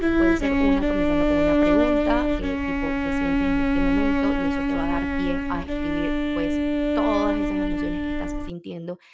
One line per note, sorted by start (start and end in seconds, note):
0.00 0.40 E4
0.40 0.81 C#4
0.81 2.41 D4
2.41 5.66 C#4
5.66 8.50 D4